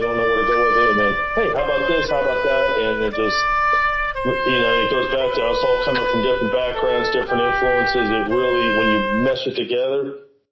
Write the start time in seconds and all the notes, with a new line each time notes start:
0.00 D5
1.57 C5
2.07 B4
3.12 D5
4.14 C5
5.19 B4
6.74 A4
7.27 G4
8.29 C5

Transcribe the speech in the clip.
don't know where to go with it, and then, hey, how about this? How about that? And it just, you know, it goes back to us all coming from different backgrounds, different influences. It really, when you mesh it together,